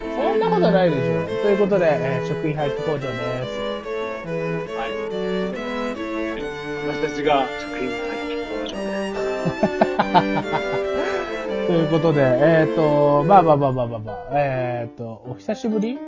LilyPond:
<<
  \new Staff \with { instrumentName = "violin" } { \time 4/4 \tempo 4 = 141 a'2 b'4 c''4 | b'2 c''8 d''8 e''4 | d''4 cis''4 b'4 cis''4 | d''4 e''4 cis''4 fis''4~ |
fis''4 f''2.~ | f''8 ais''4 a''2 g''8~ | g''8 f''4 e''4. d''4~ | d''8 e''8 c''2 b'4 | }
  \new Staff \with { instrumentName = "horn" } { \time 4/4 e'4 a'4 gis'4 a'4 | gis'2 a'4 g'8 a'8 | b'4 a'4 gis'4 a'4~ | a'4 b'4 a'2~ |
a'2 ais'2 | c''8 d''4 dis''4 d''8 c''8 b'8~ | b'8 d''2 c''4. | b'4 a'2 gis'4 | }
  \new Staff \with { instrumentName = "viola" } { \time 4/4 c'2 e'2~ | e'1~ | e'1 | fis'4 b4 e'4 d'4~ |
d'1~ | d'8 g'2 fis'4 d'8~ | d'8 g'2 a'4. | e'1 | }
  \new Staff \with { instrumentName = "cello" } { \time 4/4 a4 f4 e4 a4 | e2 a8 b8 c'4 | gis4 a4 e4 a8 gis8 | fis4 gis4 a4 d4~ |
d4 d'4 ais2 | a8 g4 c'4 d'4 g8~ | g8 a8 b8 c'8 b8 a8 g8 fis8 | gis4 a2 e4 | }
>>